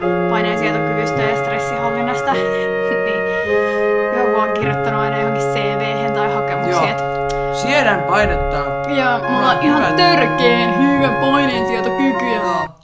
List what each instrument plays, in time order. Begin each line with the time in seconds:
0.00 tuba F3, trombone G#4, horn C#5, trumpet F5
0.55 tuba D#3
1.14 tuba C#3
2.30 tuba F#3, trombone A#4, trumpet D#5
3.43 tuba G#3, trombone G#4, horn C5
4.61 tuba C#3, horn C#5, trumpet F5
9.21 trombone F4, trumpet G#5
9.81 tuba D#3
10.37 tuba F3
10.97 tuba C#3
11.51 tuba F#3, trombone F#4, trumpet A#5
12.12 trombone F4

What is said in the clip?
paineensietokyvystä ja stressihallinnasta, niin joku on kirjoittanut aina johonkin cv tai hakemuksiin, että Siedän painetta. Ja mulla on ihan hyvät... törkeen hyvä paineensietokyky ja Joo.